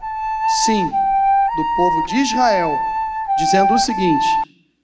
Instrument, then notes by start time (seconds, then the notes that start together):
flute
0.00 A5
0.90 G5
1.47 A#5
2.07 A5
3.26 G5
3.87 A5